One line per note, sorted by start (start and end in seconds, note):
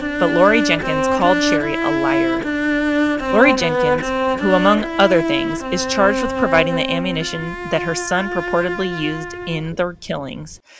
0.00 0.80 D4
0.82 1.21 C4
1.21 1.61 D4
1.61 2.41 E4
2.43 3.19 D4
3.19 3.59 C4
3.59 3.99 B3
4.01 4.38 C4
4.38 4.78 D4
4.81 5.59 E4
5.59 7.19 C4
7.19 9.59 F4